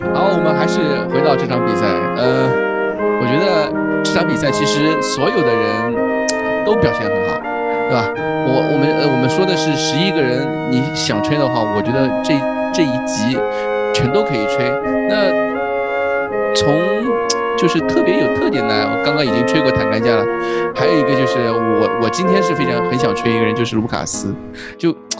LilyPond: <<
  \new Staff \with { instrumentName = "trumpet" } { \time 4/4 \tempo 4 = 81 f'4. g'8 gis'4 ais'4 | c''4 ais'4 c''4 d''4 | dis''4 d''8 dis''8 f''4 g''4~ | g''2 fis''4 ais''4 |
gis''2 fis''4 f''4 | dis''4 f''4 dis''4 cis''4 | dis''4 f''4 dis''4 cis''4 | dis''4 cis''4 c''4 cis''4 | }
  \new Staff \with { instrumentName = "horn" } { \time 4/4 c'2 f'4 dis'4~ | dis'2. ais'4~ | ais'8 a'8 ais'2.~ | ais'2. dis''4~ |
dis''2 c''4 cis''4 | dis''4 cis''4 c''4 ais'4 | gis'4. ais'8 c''4 f'4 | c''4 ais'4 c''8 a'8 ais'4 | }
  \new Staff \with { instrumentName = "trombone" } { \time 4/4 gis4. ais8 c'4 ais4 | gis4 g4 gis8 c'8 f'4 | dis'2 d'4 dis'4~ | dis'2. fis'4 |
dis'2 gis'2~ | gis'2. f'4 | dis'4 cis'4 a'4 ais'4 | f'1 | }
  \new Staff \with { instrumentName = "tuba" } { \time 4/4 f2. g4 | gis4 dis4 gis4 ais4 | c'4 ais2 dis4~ | dis2. dis'4 |
c'2 gis4 cis'4 | c'4 cis'4 gis4 ais4 | c'4 cis'4 c'4 ais4 | a4 ais4 a8 f8 ais4 | }
>>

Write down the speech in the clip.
好，我们还是回到这场比赛。呃，我觉得这场比赛其实所有的人都表现很好，对吧？我我们呃我们说的是十一个人，你想吹的话，我觉得这这一集全都可以吹。那从就是特别有特点的，我刚刚已经吹过坦甘加了，还有一个就是我我今天是非常很想吹一个人，就是卢卡斯，就